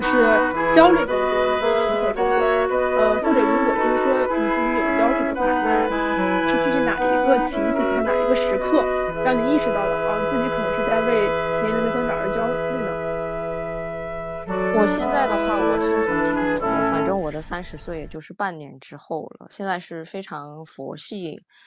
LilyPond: <<
  \new Staff \with { instrumentName = "flute" } { \time 4/4 \tempo 4 = 112 b'4. cis''8 dis''4 e''4 | fis''8 e''8 dis''4 cis''4 b'4~ | b'4 e''4 fis''4 gis''4~ | gis''4 fis''4 e''2 |
dis''4 e''2.~ | e''1~ | e''2. d''4 | e''4 d''8 cis''8 b'4 a'4 | }
  \new Staff \with { instrumentName = "oboe" } { \time 4/4 fis'4 gis'8 ais'8 b'2 | cis''4 b'4 a'2 | gis'2 b'2~ | b'2~ b'8 ais'8 b'4~ |
b'1~ | b'1~ | b'2. a'4 | b'4. a'4 gis'8 e'4 | }
  \new Staff \with { instrumentName = "clarinet" } { \time 4/4 dis'4 e'4 fis'4 gis'4 | fis'2 e'4 fis'4 | e'2 dis'4 e'4~ | e'4 dis'8 cis'16 dis'16 e'8 fis'8 gis'4 |
fis'4 gis'2.~ | gis'1~ | gis'2. fis'8 d'8 | b8 e'4. d'4 cis'4 | }
  \new Staff \with { instrumentName = "bassoon" } { \time 4/4 b4 e4 b4 ais8 gis8 | ais4 b4 cis'4 dis'4 | e'4 cis'4 b8 a8 gis8 fis8 | e4 b4 cis'4 b4~ |
b4 e2.~ | e1~ | e2. fis4 | gis4 a4 e4 a,4 | }
>>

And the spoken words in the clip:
是焦虑更多呢，还是平和更多？呃，或者如果就是说你自己有焦虑的话，那是具体哪一个情景或哪一个时刻让你意识到了啊，自己可能是在为年龄的增长而焦虑呢？我现在的话，我是很平和的，反正我的三十岁也就是半年之后了，现在是非常佛系